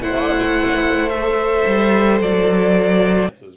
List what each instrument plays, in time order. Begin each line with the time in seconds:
0.00 cello A3, viola E4, violin C5 F#5
1.09 viola A4, violin E5
1.66 cello G3
2.20 cello F#3, violin D5